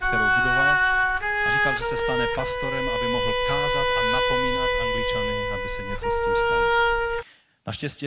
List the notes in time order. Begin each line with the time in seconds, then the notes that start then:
0.01 F#4
1.21 G#4
1.80 A#4
2.38 B4
6.02 A#4